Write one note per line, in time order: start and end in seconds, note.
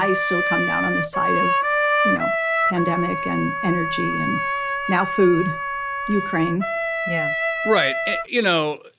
0.00 1.10 D5
1.13 1.62 C#5
1.62 2.17 D5
2.19 2.74 E5
2.75 6.60 C#5
6.60 8.25 E5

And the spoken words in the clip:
I still come down on the side of, you know, pandemic and energy and now food, Ukraine. Yeah. Right. Eh, you know,